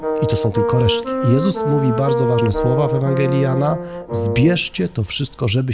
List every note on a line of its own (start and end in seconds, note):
0.00 0.50 D#3
0.52 1.03 A#3
1.03 1.53 C4
1.53 2.03 A3
2.04 2.52 A#3
2.52 3.02 D#3
3.03 4.04 F3
4.08 4.58 A#2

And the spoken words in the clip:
I to są tylko resztki. Jezus mówi bardzo ważne słowa w Ewangelii Jana: zbierzcie to wszystko, żeby